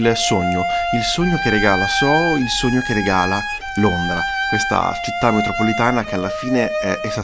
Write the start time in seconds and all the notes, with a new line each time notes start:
0.00 F5
1.20 G5
2.39 G#5
3.60 G5
4.81 F5
6.03 D#5